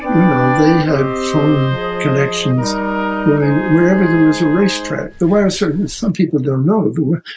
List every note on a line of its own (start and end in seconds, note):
0.00 0.85 B3
0.00 0.86 D4
0.00 0.85 D5
0.00 0.86 G5
0.85 1.70 C4
0.85 1.72 G4
0.85 2.54 C5
0.85 3.39 D#5
1.70 2.54 F3
1.70 2.56 G#4
2.56 3.41 G3
2.56 5.09 D#4
2.56 3.40 A#4
3.40 5.10 G#3
3.40 5.09 G#4
3.40 5.10 C5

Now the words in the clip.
You know, they had phone connections going wherever there was a racetrack. The wire service, some people don't know, the,